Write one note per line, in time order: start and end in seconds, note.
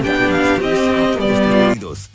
0.00 0.60 B3
0.00 0.59 D4
0.00 1.43 G4
0.00 0.30 G5
0.30 0.59 F5
0.59 1.17 C4
0.59 1.19 D#5
1.17 1.74 G3
1.17 1.74 B3
1.17 1.74 D5
1.49 1.74 F4